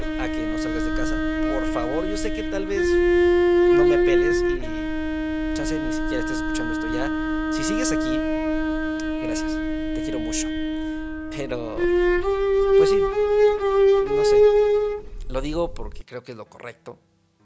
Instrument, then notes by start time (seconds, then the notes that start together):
viola
0.00 D#4
2.74 F4
4.61 D#4
11.77 F4
12.22 G4
13.12 G#4
13.59 G4
14.06 G#4